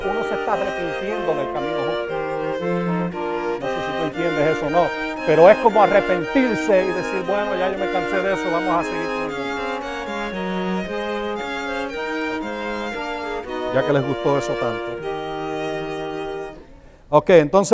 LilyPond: <<
  \new Staff \with { instrumentName = "violin" } { \time 4/4 \tempo 4 = 116 dis''2. d''4 | c''2 ais'4 dis''4 | f''4 g''4 gis''4 f''4 | g''4 gis''4 dis''4 f''4 |
fis''4 gis''4 f''4 fis''8 f''8 | dis''2 f''4 g''4 | f''2 dis''4 d''4~ | d''4 dis''2. | }
  \new Staff \with { instrumentName = "clarinet" } { \time 4/4 ais'4 c''2 ais'4~ | ais'4 a'4 f'4 c''4 | ais'2 c''4 ais'4~ | ais'4 gis'8 ais'8 c''4 ais'4~ |
ais'4 gis'2 cis''4~ | cis''4 c''4 cis''8 c''8 ais'4 | c''4 ais'8 gis'8 fis'8 gis'8 ais'4~ | ais'1 | }
  \new Staff \with { instrumentName = "saxophone" } { \time 4/4 g'2 f'2 | g'4 f'8 dis'8 d'4 g'4 | f'4 dis'2 f'4 | dis'2 gis'4 f'4 |
dis'2 cis'2 | ais'4 gis'2 dis'4~ | dis'4 d'4 dis'4 f'4~ | f'4 g'2. | }
  \new Staff \with { instrumentName = "cello" } { \time 4/4 dis'8 d'8 c'8 ais8 a4 ais4 | dis4 f4 ais4 c'4 | d'4 dis'4 c'4 d'4 | dis'4 c'2 d'4 |
dis'4 c'4 cis'8 c'8 ais8 gis8 | fis4 gis4 cis'4 dis'4 | gis4 ais4 b4 ais4~ | ais4 dis2. | }
>>